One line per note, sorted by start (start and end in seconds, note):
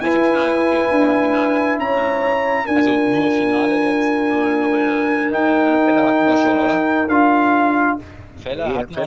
0.00 0.89 E4
0.00 2.67 E4
0.00 1.81 B4
0.00 1.76 G#5
0.90 1.78 D4
1.78 2.67 C#4
1.78 2.65 C#5
1.78 2.66 A#5
2.65 5.32 D4
2.65 5.31 F4
2.65 7.94 A#4
2.65 5.31 G#5
5.31 7.07 D#4
5.31 7.08 D#4
5.31 7.08 G5
7.08 7.96 D4
7.08 7.99 F4
7.08 7.97 F5